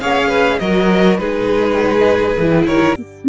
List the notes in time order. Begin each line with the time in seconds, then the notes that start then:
0.00 C#4 G#4 C#5 F5
0.28 B4
0.59 F#3 F#4 A#4 D#5
1.17 G#3 D#4 G#4 B4
2.37 E3 E4
2.65 D#3 A#4 C#5